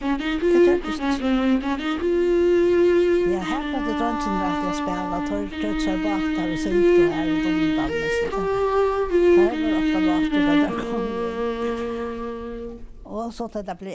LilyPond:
\new Staff \with { instrumentName = "viola" } { \time 4/4 \tempo 4 = 150 cis'8 dis'8 f'4 dis'8 cis'8 c'4 | cis'8 dis'8 f'2.~ | f'8 dis'8 d'2.~ | d'4.~ d'16 dis'2~ dis'16~ |
dis'8. f'4 dis'2 ais'16~ | ais'8. g'2 f'4 dis'16~ | dis'4.~ dis'16 d'4 ais4~ ais16~ | ais1 | }